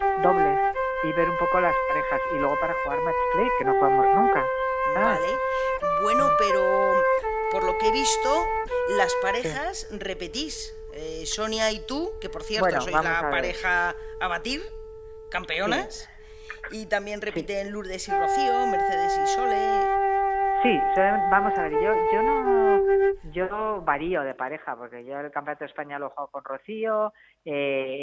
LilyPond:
\new Staff \with { instrumentName = "flute" } { \time 4/4 \tempo 4 = 83 g'4 c''2. | b'4 g'4 c''2 | d''4 c''4 a'2 | b'4 a'2.~ |
a'1~ | a'1~ | a'4 g'2.~ | g'2 a'4 g'4 | }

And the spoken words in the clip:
dobles y ver un poco las parejas y luego para jugar match play, que no jugamos nunca. ¿sabes? Vale. Bueno, Mm. pero por lo que he visto, las parejas repetís. Eh, Sonia y tú, que por cierto Bueno, sois la a pareja a batir, campeonas. Y también repiten Lourdes y Rocío, Mercedes y Sole. Sí, vamos a ver, yo yo no yo varío de pareja porque yo el Campeonato de España lo juego con Rocío, eh,